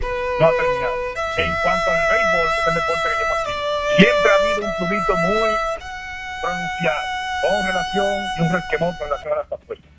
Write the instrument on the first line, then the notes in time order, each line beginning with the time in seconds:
violin
0.02 B4
1.15 E5
3.45 D5
4.61 E5
5.80 F#5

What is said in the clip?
no ha terminado. En cuanto al béisbol, que es el deporte que yo más sigo, siempre ha habido un prurito muy pronunciado con relación y un resquemón con relación a las apuestas.